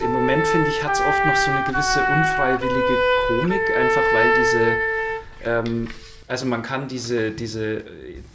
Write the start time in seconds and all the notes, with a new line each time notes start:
0.00 A4
0.85 G4
1.72 F#4
2.60 B4
3.49 A4